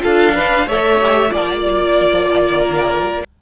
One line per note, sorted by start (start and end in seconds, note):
0.00 0.66 D4
0.00 0.32 F4
0.00 0.35 A4
0.00 0.68 F5
0.34 0.66 D4
0.34 0.67 B4
0.66 1.30 A3
0.66 0.98 A4
0.66 1.31 C#5
0.66 1.33 E5
1.01 1.29 G4
1.29 3.25 A#3
1.29 3.22 F4
1.29 2.58 D5
1.29 3.25 D5
2.58 3.22 A#4